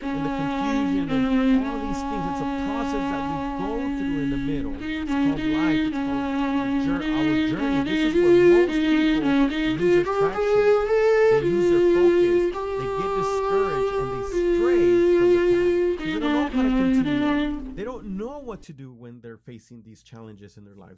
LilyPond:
\new Staff \with { instrumentName = "viola" } { \time 4/4 \tempo 4 = 109 cis'2 c'4 cis'4~ | cis'1~ | cis'8. dis'8 cis'8 dis'4 cis'4~ cis'16~ | cis'8. dis'4 cis'8 dis'8 f'4 dis'16~ |
dis'8. cis'8 dis'8 f'8 g'8 gis'4 a'16~ | a'8. f'2 g'4~ g'16~ | g'2 f'2~ | f'4 dis'8 d'8 c'4 d'4 | }